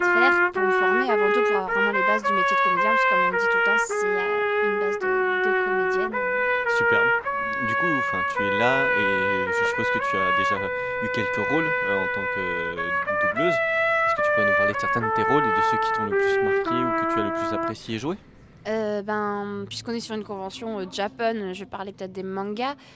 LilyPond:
\new Staff \with { instrumentName = "trumpet" } { \time 4/4 \tempo 4 = 108 f'4 fis'4 gis'4 ais'8 c''8 | cis''4 c''4 ais'4 gis'4~ | gis'4 fis'2 b'4 | ais'4 cis''2 b'4~ |
b'4 ais'8 b'8 cis''4 b'4~ | b'2. cis''8 d''8 | e''4. d''4 cis''8 a'4~ | a'4 g'4 e'2 | }